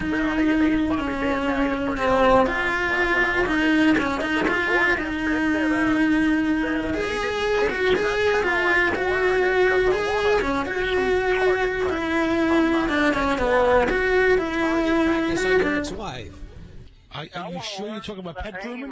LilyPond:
\new Staff \with { instrumentName = "cello" } { \time 4/4 \tempo 4 = 121 dis'2 cis'2 | c'4 f'2 dis'4 | cis'8 dis'8 f'4 dis'2~ | dis'2 gis'4. fis'8 |
gis'4 f'4 fis'2 | gis'4 cis'8 fis'2~ fis'8 | e'2 d'8 cis'8 b4 | fis'4 e'2 fis'8 d'8 | }